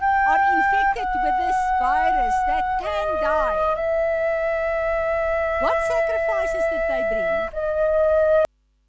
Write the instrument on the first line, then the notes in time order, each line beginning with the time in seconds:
flute
0.00 G5
0.95 F#5
2.82 D#5
3.75 E5
7.52 D#5